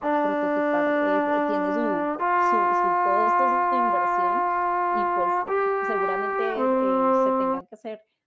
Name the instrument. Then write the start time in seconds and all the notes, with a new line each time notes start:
trombone
0.02 D4
2.19 F4
5.47 G4
6.56 C4